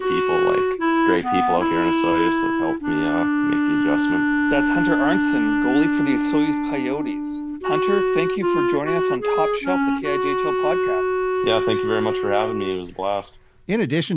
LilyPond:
\new Staff \with { instrumentName = "clarinet" } { \time 4/4 \tempo 4 = 150 fis'2 e'4 b4 | e'2. d'4~ | d'1~ | d'1~ |
d'2. fis'4~ | fis'4 f'4 fis'4 gis'4 | cis'4 fis'2.~ | fis'1 | }